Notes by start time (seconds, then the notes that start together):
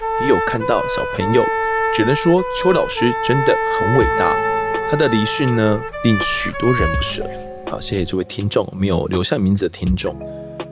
0.00 A4
0.59 B4
1.19 A4
2.36 B4
2.95 A4
5.92 D5
6.52 C#5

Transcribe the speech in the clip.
也有看到小朋友。只能说邱老师真的很伟大。他的离世呢，令许多人不舍。好，谢谢这位听众，没有留下名字的听众。